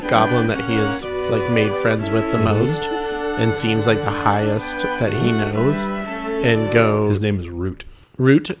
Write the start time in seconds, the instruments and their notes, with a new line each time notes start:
0.00 cello B3, viola D4, violin B4 G5
0.51 cello A#3, viola C#4, violin C#5 F#5
1.00 cello B3, viola F#4, violin B4 D5
1.51 viola G4
1.97 cello C#4, viola E4, violin A4 E5
2.49 cello D4, viola D4, violin F#5
3.46 cello D3
4.08 cello D4
4.56 cello B3, violin B4 G5
5.04 cello A3, violin F#4 F#5
5.53 cello G3, violin B4 E5
6.05 cello A3, viola C#4, violin A4
6.50 cello D3, viola F#4, violin D5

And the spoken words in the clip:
goblin that he has like made friends with the most, and seems like the highest that he knows, and go His name is Root. Root.